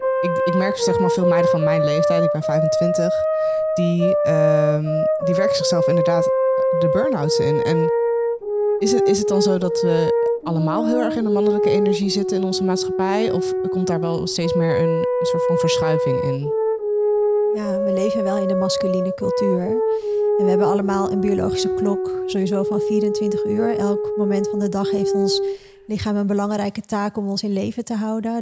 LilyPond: \new Staff \with { instrumentName = "horn" } { \time 4/4 \tempo 4 = 75 c''4 ais'8 c''8 d''4 dis''4~ | dis''4 d''4 dis''8 cis''8 c''4~ | c''4 ais'4. gis'8 g'8 gis'8 | ais'4 dis'4 gis'4 fis'4~ |
fis'2 b'2~ | b'8 a'8 gis'4 cis''2 | b'8 a'8 gis'4 fis'2 | gis'2. g'4 | }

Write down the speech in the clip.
ik, ik merk zeg maar veel meiden van mijn leeftijd, ik ben 25, die, ehm, die werken zichzelf inderdaad de burn-outs in. En is het, is het dan zo dat we allemaal heel erg in de mannelijke energie zitten in onze maatschappij? Of komt daar wel steeds meer een, een soort van verschuiving in? Ja, we leven wel in de masculine cultuur. En we hebben allemaal een biologische klok, sowieso van 24 uur. Elk moment van de dag heeft ons lichaam een belangrijke taak om ons in leven te houden.